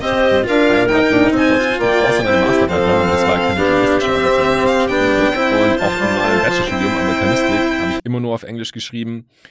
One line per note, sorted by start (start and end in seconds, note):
0.00 0.45 C4
0.00 0.42 G4
0.00 0.46 C5
0.00 0.44 D#5
0.42 0.86 F4
0.42 1.35 A#4
0.42 0.87 F5
0.48 0.89 D4
0.87 1.11 D#4
0.87 1.57 D#4
0.87 1.32 G5
1.11 1.31 D4
1.31 1.75 C4
1.31 1.79 C5
1.31 1.80 G#5
1.57 2.24 F4
1.78 2.22 A#3
1.78 2.23 D5
1.78 2.68 G5
2.23 2.68 C4
2.23 2.68 E4
2.23 2.45 C5
2.45 2.67 G4
2.68 3.56 F3
2.68 3.56 C4
2.68 3.56 A4
2.68 3.99 F5
3.56 4.01 B3
3.56 4.00 D4
3.56 5.34 G4
3.99 4.89 C4
3.99 4.66 E5
4.66 4.87 F5
4.87 5.33 B3
4.87 5.34 D4
4.87 5.76 G5
5.33 5.78 C4
5.33 5.78 E4
5.33 8.00 C5
5.77 5.99 F3
5.77 6.67 F4
5.77 6.66 A5
5.99 6.21 G3
6.22 6.44 A3
6.47 6.68 F3
6.66 8.00 C4
6.66 8.00 E4
6.66 7.99 G5